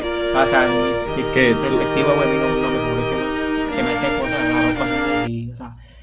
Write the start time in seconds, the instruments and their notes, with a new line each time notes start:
0.00 cello A#3, viola F4, violin A#4 D5
1.05 cello D#3, viola G4, violin D#5
3.16 cello D#4
3.68 cello A#3, viola D4, violin F5
4.22 viola D#4, cello D#4, violin G5
4.74 cello A#3, viola D4, violin F5
5.00 violin G#4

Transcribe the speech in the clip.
O sea, en mi. ¿Tú- perspectiva, güey, a mí no, no me favorece, güey. Se mete cosas, agarra cosas así, o sea...